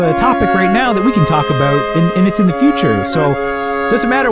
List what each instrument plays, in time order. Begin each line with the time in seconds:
0.00 bassoon C#4, clarinet F4, oboe C#5, flute F5
0.42 clarinet F#4
0.81 bassoon G#3, clarinet G#4, oboe C5, flute D#5
2.46 bassoon C#4, oboe C#5, flute F5
3.09 clarinet F#4, oboe C5
3.28 bassoon C#3, clarinet G#4, oboe C#5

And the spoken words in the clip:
a topic right now that we can talk about and, and it's in the future. So it doesn't matter